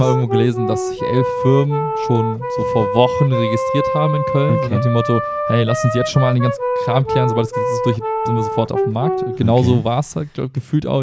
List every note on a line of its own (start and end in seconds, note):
0.00 0.23 A4
0.24 0.48 G4
0.50 0.97 F#4
0.97 1.66 B4
1.66 2.37 A4
2.39 3.29 B4
3.29 4.70 C5
4.72 5.65 D5
5.65 6.12 D#5
6.12 6.36 D5
6.37 6.56 C#5
6.56 7.03 B4
7.03 7.50 A4
7.50 7.97 B4
7.98 8.68 A4
8.70 8.93 G4
8.96 9.43 F#4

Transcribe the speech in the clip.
mal irgendwo gelesen, dass sich elf Firmen schon so vor Wochen registriert haben in Köln. So Okay. nach dem Motto, hey, lass uns jetzt schon mal den ganzen Kram klären, sobald das Gesetz ist durch, sind wir sofort auf dem Markt. Genauso Okay. war es halt, gefühlt auch.